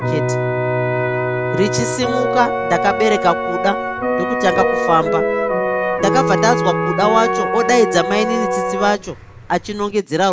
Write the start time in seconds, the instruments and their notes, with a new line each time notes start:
0.00 tuba B2, trombone D#4, horn F#4, trumpet B4
2.01 tuba A#3, trombone F#4, horn C#5, trumpet F#5
3.97 tuba B3, horn B4, trumpet D#5
4.55 tuba A#3
5.01 tuba G#3, trombone E4, trumpet E5
5.49 tuba F#3, trombone F#4, trumpet D#5
5.98 tuba E3, trombone G#4, trumpet C#5
6.99 tuba F#3, trombone F#4, horn A#4
8.00 horn B4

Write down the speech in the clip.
chete. Richisimuka ndakabereka kuda ndokutanga kufamba. Ndakabva ndanzwa kuda wacho odaidza mainini tsitsi vacho achinongedzera